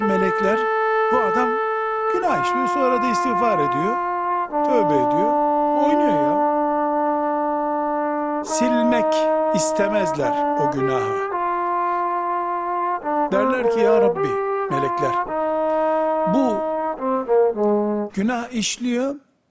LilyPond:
\new Staff \with { instrumentName = "trombone" } { \time 4/4 \tempo 4 = 106 a'1 | f'1 | d'1~ | d'2. dis'4~ |
dis'2 d'4 g'4 | f'2. d'8 c'8 | ais4 g'4 f'4 dis'4~ | dis'2 c'8 ais8 gis4 | }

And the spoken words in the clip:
melekler bu adam günah işliyor sonra da istiğfar ediyor. Tövbe ediyor. Oynuyor ya. silmek istemezler o günahı. Derler ki ya Rabbi melekler bu günah işliyor